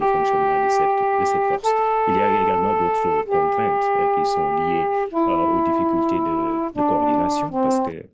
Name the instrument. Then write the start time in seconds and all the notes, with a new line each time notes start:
saxophone
0.00 G4
1.63 A4
3.25 G4
5.08 E4
6.72 D4
7.49 C4